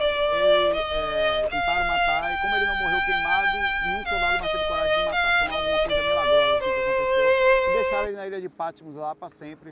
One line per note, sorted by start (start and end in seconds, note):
0.00 0.73 D5
0.73 1.46 D#5
1.51 2.22 F5
2.22 4.04 G5
4.05 4.41 F5
4.41 5.12 D#5
5.12 5.48 F5
5.50 5.87 D#5
5.89 6.60 D5
6.60 8.07 C5